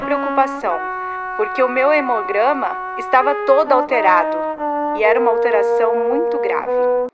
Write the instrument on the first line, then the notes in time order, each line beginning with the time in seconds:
trombone
0.00 C#4
0.70 F#4
3.19 G#4
3.65 D4
3.90 D#4
4.57 D4
5.01 A#3
6.65 B3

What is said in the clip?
preocupação, porque o meu hemograma estava todo alterado e era uma alteração muito grave.